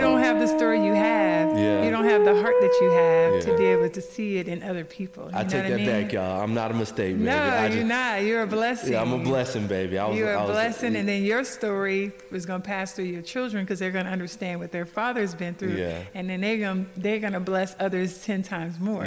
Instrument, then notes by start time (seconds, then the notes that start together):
horn
0.00 D#4
1.98 G#4
2.44 B4
3.46 A#4
3.93 B4